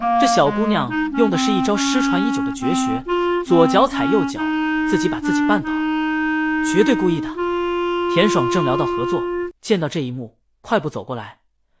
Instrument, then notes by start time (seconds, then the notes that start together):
clarinet
0.00 A#3
0.42 G#3
0.88 D#4
1.10 C#4
1.29 C4
1.71 C#4
2.57 C4
3.05 F4
3.45 C4
3.89 C#4
4.34 D#4
5.20 D4
5.61 D#4
7.34 F4